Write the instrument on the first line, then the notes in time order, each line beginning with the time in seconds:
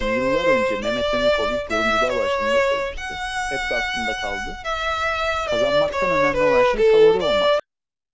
violin
0.00 C5
0.82 D5
1.70 E5
2.09 C#5
2.97 F#5
4.64 E5
5.47 D5
5.92 C#5
6.34 B4
6.77 A4
7.20 D5